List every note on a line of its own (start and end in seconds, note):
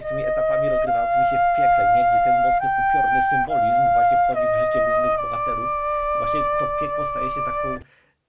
0.00 0.86 D#5
0.86 2.60 F5
2.60 3.47 G5
3.48 4.34 F5
4.34 5.17 D#5
5.17 7.78 D5